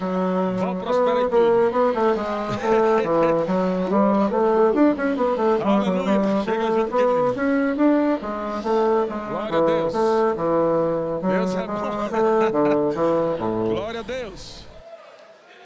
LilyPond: \new Staff \with { instrumentName = "bassoon" } { \time 4/4 \tempo 4 = 139 fis2 b4 ais4 | b8 a8 gis4 a4 e4 | fis4 g4 a4 d'8 cis'8 | b8 a8 g8 fis8 g4 a4 |
b4 cis'4 d'4 gis4 | a4 gis4 e4 a4 | e2 fis4 gis4 | a4 d4 e4 a,4 | }